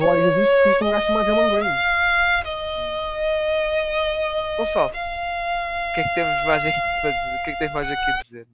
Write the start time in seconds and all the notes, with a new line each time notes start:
0.00 C#5
0.81 D#5
1.61 F5
2.44 D#5
4.94 F5
7.81 F#5